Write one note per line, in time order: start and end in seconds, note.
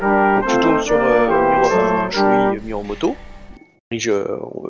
0.00 0.43 G3
0.00 0.43 D4
0.00 0.43 G4
0.00 0.41 A#4
0.41 0.87 A3
0.41 0.86 C4
0.41 0.83 C5
0.47 0.62 F4
0.62 0.83 D#4
0.85 1.28 A#3
0.85 1.69 A#3
0.85 1.27 D4
0.85 1.29 D5
1.27 1.71 E3
1.27 1.69 G4
1.27 2.12 C5
1.69 2.13 F#3
1.69 2.11 A3
1.69 2.11 A4
2.12 2.57 G3
2.12 2.56 D4
2.12 2.57 G4
2.12 2.55 A#4